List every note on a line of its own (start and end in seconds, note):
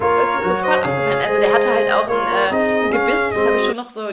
0.00 0.41 A#3
0.00 0.41 F4
0.00 0.61 A#4
0.00 0.62 C#5
0.41 0.84 F#3
0.41 0.83 F#4
0.61 0.82 C5
0.61 0.83 D#5
0.82 1.25 C#3
0.82 2.08 G#4
0.82 1.24 C#5
0.82 1.25 F5
1.25 2.07 G#3
1.25 2.09 C5
1.25 2.07 D#5
2.07 2.48 A#3
2.07 2.49 F4
2.07 2.48 A#4
2.07 2.49 C#5
2.48 2.90 C4
2.48 2.90 D#4
2.48 3.52 G#4
2.48 2.91 D#5
2.90 3.31 C#4
2.90 3.33 C#4
2.90 3.31 F5
3.31 3.73 G#3
3.31 3.73 C4
3.31 3.73 D#5
3.56 3.73 F#4